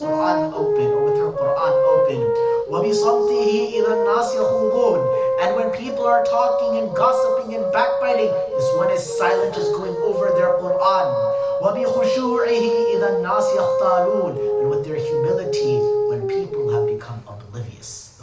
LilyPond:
\new Staff \with { instrumentName = "horn" } { \time 4/4 \tempo 4 = 113 dis'4 gis'4. cis''8 c''4 | ais'4 gis'2 ais'4 | c''2. cis''4~ | cis''4 c''4 cis''2 |
c''4 ais'4 gis'8 ais'8 c''4 | cis''2 c''4 ais'4~ | ais'4 c''2 gis'4 | ais'4 gis'4. g'8 gis'4 | }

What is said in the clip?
Quran open or with her Quran open. وَبِصَمْتِهِ إِذَا النَّاسِ يَخُوضُونَ And when people are talking and gossiping and backbiting, this one is silent, just going over their Quran. وَبِخُشُوعِهِ إِذَا النَّاسِ يَخْتَالُونَ And with their humility, when people have become oblivious.